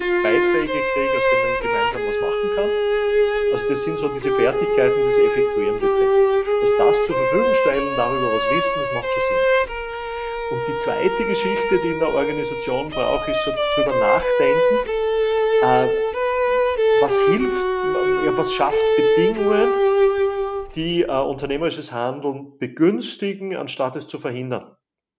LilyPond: \new Staff \with { instrumentName = "violin" } { \time 4/4 \tempo 4 = 93 f'4 c''4. ais'8 gis'4~ | gis'2~ gis'8 g'8 gis'4~ | gis'4 g'4 gis'4 c''4 | cis''2 c''4 ais'4~ |
ais'1 | dis''4 d''8 c''8 b'4 a'4~ | a'4 b'4 a'8 g'8 fis'4~ | fis'4 a'4 g'2 | }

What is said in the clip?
Beiträge kriege, aus denen ich gemeinsam was machen kann. Also das sind so diese Fertigkeiten, die das Effektuieren betrifft. Also das zur Verfügung stellen, darüber was wissen, das macht schon Sinn. Und die zweite Geschichte, die in der Organisation braucht, ist so drüber nachdenken, äh, was hilft, ja, was schafft Bedingungen, die äh, unternehmerisches Handeln begünstigen, anstatt es zu verhindern.